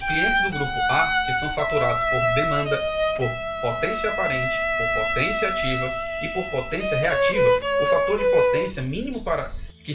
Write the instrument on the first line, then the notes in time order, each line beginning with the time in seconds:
violin
0.00 G5
0.52 F#5
1.58 E5
2.65 D#5
3.21 E5
6.80 D#5
7.09 C#5
7.34 B4
7.61 C#5
8.17 B4